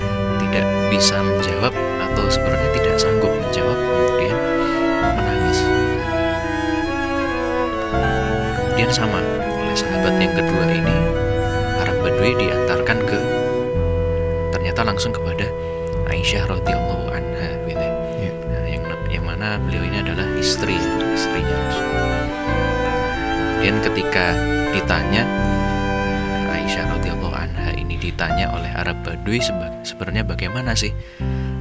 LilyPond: <<
  \new Staff \with { instrumentName = "violin" } { \time 4/4 \tempo 4 = 70 d''2 e''2 | dis''4 e''4 fis''4 gis''4~ | gis''4 fis''2 gis''4~ | gis''4 fis''4 dis''4 fis''4 |
e''1~ | e''1 | a''8 g''8 fis''4 g''2 | fis''4 g''2. | }
  \new Staff \with { instrumentName = "violin" } { \time 4/4 b'2 c''2 | b'4. ais'8 b'2 | cis''2 b'2~ | b'1~ |
b'1~ | b'1 | a'2 b'4 a'4~ | a'4 b'2. | }
  \new Staff \with { instrumentName = "viola" } { \time 4/4 g'2. a'4 | fis'4 e'4 fis'4 e'4~ | e'2 dis'4 e'4~ | e'2 fis'4 dis'4 |
gis'1~ | gis'2.~ gis'8 fis'8 | e'4 d'2 e'4 | d'1 | }
  \new Staff \with { instrumentName = "cello" } { \time 4/4 g2 c'4 a4 | b4 cis'4 dis'4 e'8 dis'8 | cis'8 b8 a4 b8 a8 gis8 fis8 | e4 b2 b,4 |
e1~ | e2. e'8 d'8 | cis'4 c'4 b4 cis'4 | d'4 g2. | }
>>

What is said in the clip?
tidak bisa menjawab atau sebenarnya tidak sanggup menjawab kemudian menangis. Nah, kemudian sama oleh sahabat yang kedua ini Arab Badui diantarkan ke ternyata langsung kepada Aisyah radhiyallahu anha gitu. ya. Ya. Nah, yang yang mana beliau ini adalah istri ya, istrinya Rasul. Nah, kemudian ketika ditanya Aisyah radhiyallahu anha ini ditanya oleh Arab Badui sebenarnya bagaimana sih